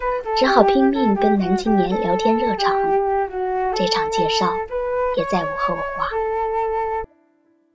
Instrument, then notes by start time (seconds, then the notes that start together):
flute
0.00 B4
0.24 A4
0.46 G4
0.94 A4
1.15 G4
1.38 F#4
1.65 G4
1.90 A4
2.57 G4
3.28 F#4
3.72 A4
4.69 B4
5.16 C#5
6.11 A4